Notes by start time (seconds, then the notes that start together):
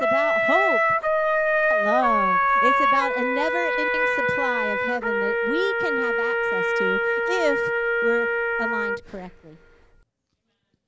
0.00 E5
1.02 D#5
2.01 C#5
3.00 B4
5.02 A#4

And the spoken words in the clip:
about hope. Love. It's about a never ending supply of heaven that we can have access to if we're aligned correctly.